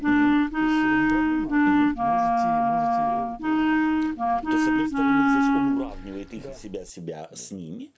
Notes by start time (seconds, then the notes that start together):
0.00 D4
0.50 D#4
1.47 D4
1.94 A#3
3.40 D#4
4.16 A#3
4.42 D#4
4.89 C#4